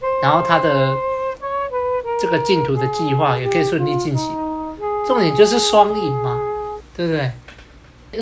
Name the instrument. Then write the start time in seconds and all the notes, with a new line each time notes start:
saxophone
0.01 C5
1.39 C#5
1.69 B4
2.03 A#4
2.72 G#4
3.40 G4
3.74 F4
4.10 D#4
4.77 G#4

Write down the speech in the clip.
然后他的这个进图的计划也可以顺利进行，重点就是双赢嘛，对不对？